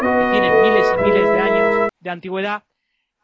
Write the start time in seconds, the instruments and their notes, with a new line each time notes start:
0.00 tuba B3, trombone F#4, horn B4, trumpet D#5
0.48 tuba A3
0.96 tuba G#3, trombone E4, trumpet E5
1.42 horn A#4